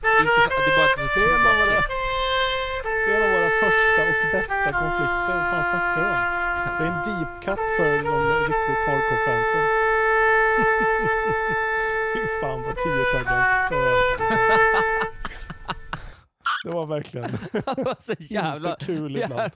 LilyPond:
\new Staff \with { instrumentName = "oboe" } { \time 4/4 \tempo 4 = 127 a'8 ais'8 c''4 d''2 | c''2 a'2~ | a'4. g'8 f'2~ | f'1 |
a'4 ais'4 a'2~ | a'1~ | a'2. b'4 | fis'4 b'4 a'2 | }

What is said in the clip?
inte för, det är bara att det är så Det är, av våra, tråkigt. det är en av våra första och bästa konflikter. Vad fan snackar du om? Det är en deep cut för de riktigt hardcore-fansen. Fy fan vad tiotaggan sög ibland. Alltså. Det var verkligen Det var så jävla, inte kul ibland.